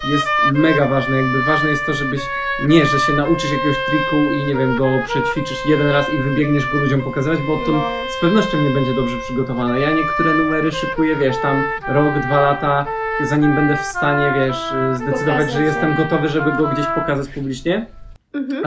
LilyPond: \new Staff \with { instrumentName = "oboe" } { \time 4/4 \tempo 4 = 112 dis''8 d''8 c''8 d''2~ d''8 | cis''4 d''4 c''2~ | c''8 ais'8 gis'8 ais'8 c''2 | d''4 c''2.~ |
c''2 d''2 | c''8 ais'8 a'4 g'2 | a'4 g'4 f'4 e'4 | a'4 g'4. f'8 e'4 | }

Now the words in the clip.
jest mega ważne. Jakby ważne jest to, żebyś nie, że się nauczysz jakiegoś triku i nie wiem, go przećwiczysz jeden raz i wybiegniesz go ludziom pokazywać, bo to No. z pewnością nie będzie dobrze przygotowane. Ja niektóre numery szykuję, wiesz, tam rok, dwa lata, zanim będę w stanie, wiesz, zdecydować, Pokazać że je. jestem gotowy, żeby go gdzieś pokazać publicznie. mhm.